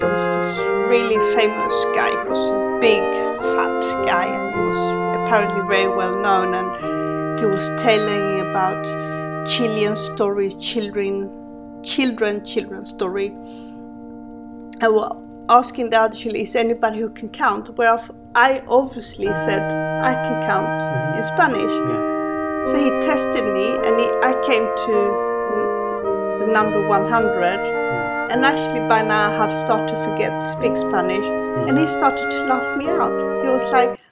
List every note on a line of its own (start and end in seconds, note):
0.00 0.55 F3
0.00 0.54 G#4
0.00 0.54 C5
0.00 1.13 F5
0.55 1.12 G3
0.55 1.12 G4
0.55 1.12 A#4
1.12 1.67 G#3
1.12 2.26 F4
1.12 2.22 G#4
1.12 1.67 C5
1.67 2.24 A#3
1.67 2.24 D5
2.22 2.83 C4
2.22 2.79 D#4
2.22 3.35 G4
2.28 3.39 D#5
2.79 3.39 A#3
2.79 3.36 D4
3.39 3.96 A3
3.39 4.51 C4
3.39 3.96 F4
3.39 5.66 F5
3.96 4.53 G3
3.96 4.52 G4
4.51 5.68 F3
4.51 6.78 F4
4.51 5.64 A4
5.64 6.79 A#3
5.64 22.62 A#4
5.64 6.80 D5
6.79 10.18 D#3
6.79 10.20 G4
6.79 10.18 D#5
10.18 19.24 A#3
10.18 19.25 D4
10.18 19.23 F5
19.24 21.50 D#3
19.24 21.51 D#4
19.24 21.51 G5
21.50 22.63 D#4
21.50 23.77 G4
21.50 24.90 D#5
22.63 23.77 C4
22.63 24.90 C5
23.77 24.90 A3
23.77 26.03 F4
24.91 25.46 A#3
24.91 30.58 A#4
24.91 26.04 D5
25.46 26.01 G#3
26.01 26.58 G3
26.01 27.72 D#4
26.01 27.17 D#5
26.60 27.17 D#3
27.17 28.30 A#3
27.17 28.29 F5
27.72 28.29 D4
28.29 30.57 D#3
28.29 31.69 D#4
28.29 30.56 G5
30.57 31.68 C4
30.57 32.82 G#4
30.57 31.68 D#5
31.68 32.81 C#4
31.68 33.39 C#4
31.68 32.81 F5
32.82 33.95 G3
32.82 33.95 A#4
32.82 33.95 D#5
33.40 33.95 A#3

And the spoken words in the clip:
There was this really famous guy. He was a big, fat guy, and he was apparently very well known. And he was telling about Chilean stories, children, children, children story. I was asking the other Chile, is anybody who can count? Where I obviously said, I can count in Spanish. Yeah. So he tested me, and he, I came to the number 100. Yeah. And actually, by now, I had started to forget to speak Spanish. And he started to laugh me out. He was like,